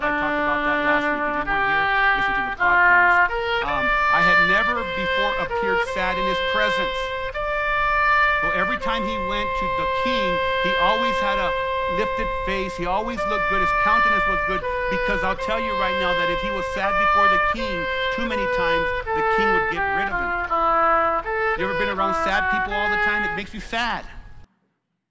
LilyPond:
\new Staff \with { instrumentName = "oboe" } { \time 4/4 \tempo 4 = 82 d'2 g'4. f'8~ | f'8 ais'8 d''4. c''4 ais'8 | c''2 d''2 | c''1~ |
c''2 d''2 | b'4 c''2 d''4 | c''4 b'4 a'4 g'8 f'8 | e'4 a'8 b'8 e'8 fis'8 gis'4 | }